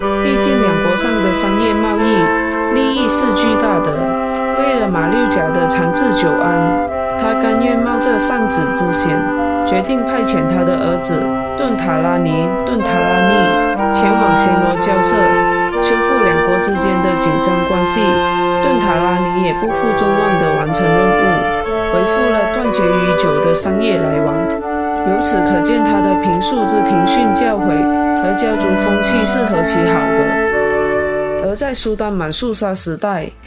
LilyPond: <<
  \new Staff \with { instrumentName = "flute" } { \time 4/4 \tempo 4 = 61 d''4 e''4 c''4 d''4 | e''4 g''4. f''8 e''4 | g''4. f''8 e''2~ | e''4 f''4 g''4 a''4 |
g''2 a''2 | g''4 f''4 e''4 d''4 | e''4 fis''4 a''4 g''4 | fis''4 e''2 d''4 | }
  \new Staff \with { instrumentName = "oboe" } { \time 4/4 b'2 a'4 g'4~ | g'1~ | g'1~ | g'4 c''4 ais'4 a'4 |
d''4 c''2. | cis''4 d''4 cis''4 b'4 | a'1~ | a'4 b'4 a'2 | }
  \new Staff \with { instrumentName = "clarinet" } { \time 4/4 g'4 e'2 d'4 | c'4 d'8 c'8 d'4 c'4 | d'8 c'8 d'4 c'2~ | c'4. d'8 e'4 f'4~ |
f'4 e'4 f'2 | g'4 a'2 fis'8 g'8 | fis'8 e'8 d'2 e'4 | d'4. cis'16 b16 cis'4 fis'4 | }
  \new Staff \with { instrumentName = "bassoon" } { \time 4/4 g4 gis4 a4 b4 | c'4 b2 c'4 | b2 c'4 c4 | c'8 b8 a4 g4 f4 |
ais4 c'4 f2 | e4 d4 a4 b4 | cis'4 d'2 cis'4 | d'4 g4 a4 d4 | }
>>